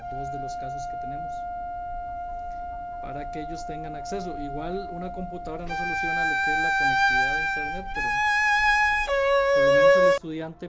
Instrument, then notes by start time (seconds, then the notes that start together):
violin
0.00 F5
5.69 G5
7.94 G#5
9.07 C#5